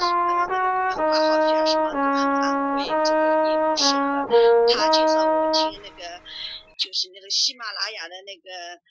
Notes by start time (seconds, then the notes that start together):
0.00 F4
0.48 F#4
0.97 D#4
1.92 C#4
2.87 D#4
3.79 C#4
4.29 A#3
4.77 D#4